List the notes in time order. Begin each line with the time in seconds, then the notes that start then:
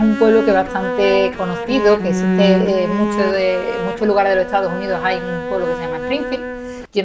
0.00 C#4
0.66 B3
1.34 A#3
1.67 G#3
1.99 F#3
2.67 G#3
3.34 A#3
3.98 B3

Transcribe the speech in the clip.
un pueblo que es bastante conocido, que existe en muchos de, muchos lugares de los Estados Unidos, hay un pueblo que se llama Springfield. Yo